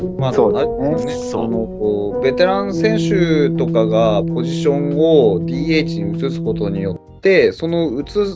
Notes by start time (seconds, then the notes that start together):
0.00 F#3
0.31 G#3
0.59 A#3
0.89 B3
1.48 F#3
2.10 B3
2.69 E3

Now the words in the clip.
まあ、そうあですね。その ベテラン選手とかがポジションを DH に移すことによって、その移